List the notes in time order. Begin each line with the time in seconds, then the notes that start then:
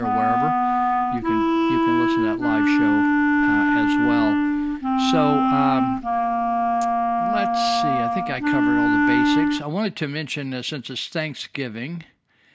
0.00 B3
1.22 E4
2.38 D4
4.81 C4
6.02 A#3
8.40 D4